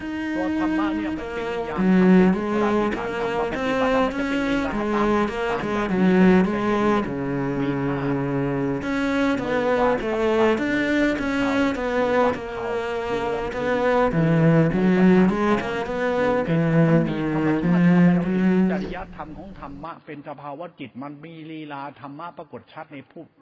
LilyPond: \new Staff \with { instrumentName = "cello" } { \time 4/4 \tempo 4 = 102 dis'2 ais4 fis4 | gis4 ais4 c'4 cis'4 | gis4 ais8 gis8 fis4 gis4 | cis2. cis'4 |
b4 a4 d'4 cis'4 | b4 ais2 b4 | e4 fis4 gis8 ais8 b4 | e4 dis4 f4 fis4 | }